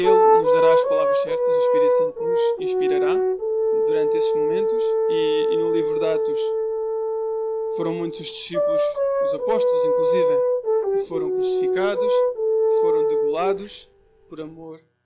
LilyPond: \new Staff \with { instrumentName = "horn" } { \time 4/4 \tempo 4 = 141 a'4 b'4 cis''4 b'4~ | b'4 ais'4 fis'2 | a'1~ | a'1~ |
a'1 | d''4 cis''4 b'2~ | b'4 a'8 g'8 fis'2 | b'4 a'2~ a'8 g'8 | }